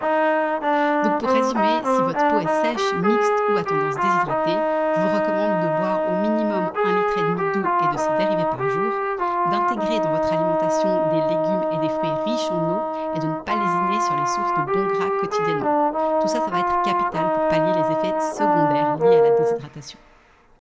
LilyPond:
\new Staff \with { instrumentName = "trombone" } { \time 4/4 \tempo 4 = 98 dis'4 d'4 c'8 dis'8 c'8 d'8 | dis'8 g'8 gis'4 g'8 f'8 dis'4~ | dis'2. gis'4 | g'8 f'8 dis'4 g'4 f'4 |
dis'1~ | dis'2 f'2 | g'4 gis'8 d'8 dis'4 f'4 | dis'2 d'4 ais4 | }